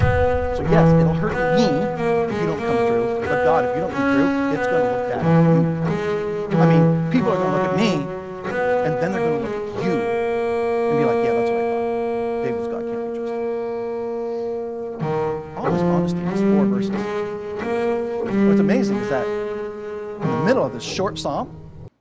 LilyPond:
\new Staff \with { instrumentName = "double bass" } { \time 4/4 \tempo 4 = 92 b4 e4 b4 ais8 gis8 | ais4 b4 cis'4 b4 | e4 gis4 e4 fis4~ | fis4 b4 ais8 gis8 ais4~ |
ais1~ | ais2. dis4 | f4 g4 gis4 ais4 | g4 gis2 dis4 | }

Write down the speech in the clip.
So, yes, it'll hurt me if you don't come through, but God, if you don't come through, it's going to look bad on you. I mean, people are going to look at me, and then they're going to look at you and be like, yeah, that's what I thought. David's God can't be trusted. All this honesty in just four verses. what's amazing is that in the middle of this short psalm,